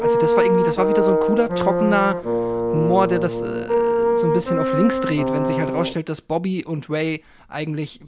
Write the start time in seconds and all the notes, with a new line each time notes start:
0.00 A#3
0.75 D#3
1.48 F3
2.22 A#2
3.67 A#3
4.45 C4
5.14 C3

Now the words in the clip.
Also das war irgendwie, das war wieder so ein cooler, trockener Humor, der das äh, so ein bisschen auf links dreht, wenn sich halt rausstellt, dass Bobby und Ray eigentlich